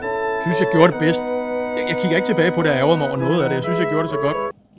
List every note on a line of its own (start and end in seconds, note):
0.00 0.46 C#4
0.00 0.89 E4
0.00 0.45 A4
0.00 0.91 A5
0.47 0.92 A3
0.47 0.92 C#5
0.89 3.16 B3
0.89 3.15 D#4
0.89 4.05 B4
0.89 3.16 F#5
3.16 3.61 E3
3.16 3.40 E4
3.16 3.39 G#5
3.39 3.62 D#4
3.39 3.62 F#5
3.61 4.06 G#3
3.61 4.51 E4
3.61 4.08 E5
4.05 4.32 A3
4.05 4.28 C#5
4.05 4.51 C#5
4.30 4.51 G#3
4.30 4.51 B4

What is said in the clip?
Jeg synes, jeg gjorde det bedst. Jeg, jeg kigger ikke tilbage på det, jeg mig over noget af det. Jeg synes, jeg gjorde det så godt,